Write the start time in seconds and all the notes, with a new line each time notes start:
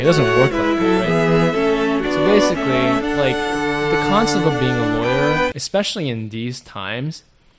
0.00 A3 F#4 C#5 F#5
0.51 G#3 E4 B4 E5
0.79 F#3 A4
1.04 E3 B3 G#4
1.52 A3 C#4 A4
1.99 D4 F#4 D5
2.05 B3
2.52 A3 C#4 A4 E5
2.99 D4 F#5
3.54 D3
4.51 D4
5.02 B3 B4 G5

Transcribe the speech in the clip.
It doesn't work like that, right? So basically, like the concept of being a lawyer, especially in these times